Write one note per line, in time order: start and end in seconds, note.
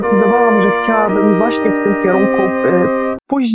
0.00 1.07 A#3
0.00 1.07 F4
0.00 2.10 A#4
0.00 1.07 D5
1.07 1.61 D#4
1.07 3.18 G4
1.07 3.18 D#5
1.61 2.11 D4
2.10 3.16 C4
2.10 3.16 C5